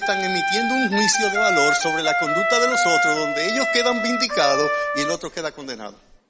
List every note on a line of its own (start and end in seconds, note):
0.00 0.90 G5
0.91 1.13 A5
1.13 1.35 G5
1.35 1.79 F5
1.80 2.02 G5
2.04 2.26 F5
2.26 2.71 E5
2.71 3.16 F5
3.16 4.28 E5
4.29 5.19 D5